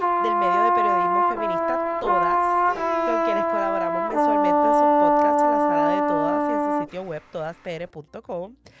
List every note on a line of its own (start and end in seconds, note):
0.00 1.35 F4
1.35 2.04 E4
2.06 2.75 F4
2.75 4.13 E4
4.13 6.88 D4